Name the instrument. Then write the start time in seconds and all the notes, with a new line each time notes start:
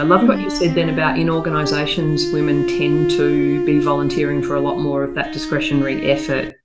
viola
0.00 D#4
0.33 D4
0.65 C4
1.31 G4
1.97 F4
5.22 D#4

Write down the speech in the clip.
I loved mm-hmm. what you said then about in organisations, women tend to be volunteering for a lot more of that discretionary effort.